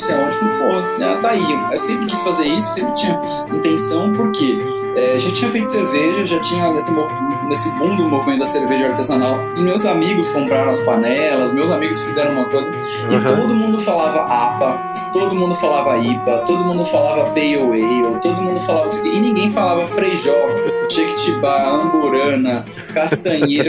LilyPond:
\new Staff \with { instrumentName = "trombone" } { \time 4/4 \tempo 4 = 86 a'4. g'8 f'8 g'8 f'8 e'8 | d'4 g'2. | c'4 f'2. | d'4 g'4 gis'4 ais'4 |
gis'1 | fis'2 f'4 fis'8 f'8 | dis'4. f'8 fis'4 gis'4 | cis'8 gis'8 ais'4 gis'8. fis'16 f'4 | }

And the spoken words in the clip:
sei onde. Falei, pô, tá aí. Eu sempre quis fazer isso, sempre tinha intenção, porque é, já tinha feito cerveja, já tinha nesse, nesse boom do movimento da cerveja artesanal. Os meus amigos compraram as panelas, meus amigos fizeram uma coisa uhum. e todo mundo falava APA, todo mundo falava IPA, todo mundo falava Pale Ale, todo mundo falava isso aqui, e ninguém falava Freijó, Jequitibá, Amburana, Castanheira.